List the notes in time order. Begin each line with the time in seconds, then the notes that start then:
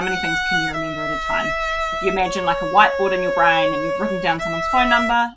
0.00 F#5
0.73 E5
2.24 C#5
4.38 E5